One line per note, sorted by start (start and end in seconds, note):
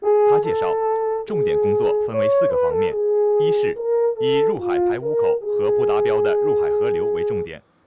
0.02 0.43 G#4
0.43 1.27 A4
1.28 2.11 G#4
2.11 2.50 C#5
2.50 2.71 B4
2.71 2.91 A4
2.91 3.74 G#4
3.76 4.16 A#4
4.16 4.57 A4
4.58 4.99 F4
5.01 5.41 A#4
5.41 7.49 G#4